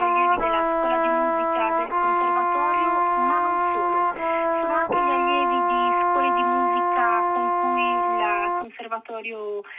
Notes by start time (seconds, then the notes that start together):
0.00 F4
0.39 E4
1.90 F4
4.15 E4
4.92 F4